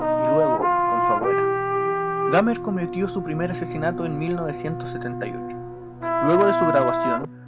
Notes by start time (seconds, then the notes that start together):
0.00 D#4
0.62 F4
1.23 G4
2.42 F4
6.01 E4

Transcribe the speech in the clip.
y luego con su abuela. Dahmer cometió su primer asesinato en 1978. Luego de su graduación,